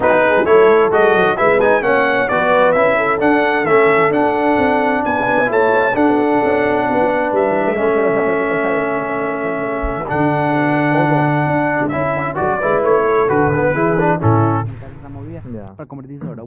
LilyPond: <<
  \new Staff \with { instrumentName = "trumpet" } { \time 4/4 \tempo 4 = 131 b'4 cis''4 dis''4 e''8 gis''8 | fis''4 d''4 e''4 fis''4 | e''4 fis''2 gis''4 | a''4 fis''2. |
e''1~ | e''2 fis''2~ | fis''2 e''4 d''4 | cis''4 b'2 a'4 | }
  \new Staff \with { instrumentName = "horn" } { \time 4/4 fis'8 gis'8 a'2 b'4 | cis''4 b'4. a'4.~ | a'2. b'4 | cis''4 a'2 b'4~ |
b'4 a'2.~ | a'1~ | a'2.~ a'8 b'8~ | b'8 a'4. gis'4 e'4 | }
  \new Staff \with { instrumentName = "trombone" } { \time 4/4 dis'4 e'4 fis'4 e'8 dis'8 | cis'4 fis'4 e'4 d'4 | cis'4 d'2. | e'4 d'2.~ |
d'4 cis'2.~ | cis'2 d'2~ | d'2 e'4 fis'8 e'8~ | e'4 fis'8 b8 e'8 d'8 cis'4 | }
  \new Staff \with { instrumentName = "tuba" } { \time 4/4 b4 a4 gis8 fis8 gis4 | ais4 b4 cis'4 d'4 | a4 d'4 c'4 b4 | a4 d'4 cis'4 b4 |
g4 a2.~ | a2 d2~ | d4 d'4 cis'4 fis8 gis8 | a4 d4 e4 a,4 | }
>>